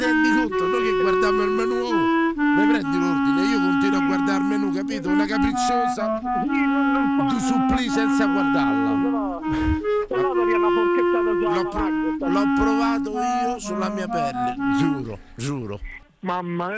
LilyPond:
\new Staff \with { instrumentName = "clarinet" } { \time 4/4 \tempo 4 = 128 dis'4 fis'2. | e'4 d'4 cis'2~ | cis'2~ cis'8. d'8 cis'8 b16~ | b8. a8 b8 cis'2 c'16~ |
c'8. cis'2.~ cis'16 | dis'4 gis'8 fis'8 f'2~ | f'4 dis'4 cis'2 | b4 gis4 ais8 b8 cis'4 | }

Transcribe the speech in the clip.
rendi conto? Noi che guardiamo il menù, oh, mi prendi l'ordine, io continuo a guardare il menù, capito? Una capricciosa, Sì, non, non fa. tu non suppli ha senza guardarla. Se no, se no ti una forchettata sulla L'ho, pro- sta- l'ho provato io sulla mia pelle, giuro, giuro. Mamma,